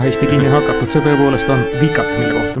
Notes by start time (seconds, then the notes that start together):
0.00 C4 E4 A4 E5
0.43 F#5
0.85 C#4 A#4 G5
1.27 A4
1.70 D4 F#5